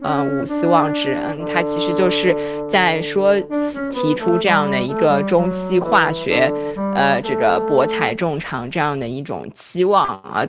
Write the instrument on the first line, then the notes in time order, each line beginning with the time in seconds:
bassoon
0.00 C#4
0.47 D4
1.37 D3
3.49 D4
3.73 C#4
3.93 B3
4.19 A3
4.44 G3
4.87 A3
5.08 G3
5.36 F#3
5.81 E3
6.27 D3
6.75 G3
7.22 A3